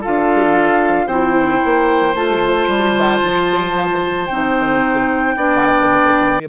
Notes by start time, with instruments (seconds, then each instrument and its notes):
0.00 bassoon D4, clarinet F4, oboe A4, flute F5
1.06 bassoon C4, clarinet E4, oboe C5, flute G5
1.64 bassoon A#3
2.14 bassoon A3, clarinet F4, flute A5
2.67 bassoon G3
3.24 bassoon F3
4.26 bassoon C4, clarinet D#4, flute G5
5.36 bassoon B3, clarinet D4, oboe D5